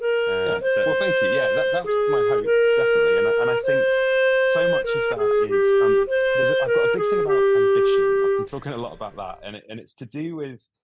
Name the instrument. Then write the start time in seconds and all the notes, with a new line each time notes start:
clarinet
0.00 A#4
0.61 C5
1.83 G#4
2.43 A#4
3.63 C5
4.84 A#4
5.16 G#4
5.48 G4
6.07 C5
6.66 A#4
6.96 G#4
7.26 G4